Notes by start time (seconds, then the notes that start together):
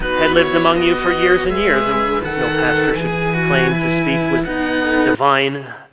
0.00 B3 D#4 F#4 B4
0.35 E4 C#5
0.74 F#4 B4 D#5
1.47 G#3 G#4 E5
2.22 D#3 A4 F#5
2.94 E3 G#4 G#5
3.34 F#4
3.71 E4
4.44 B3 D#4 F#5
4.81 A4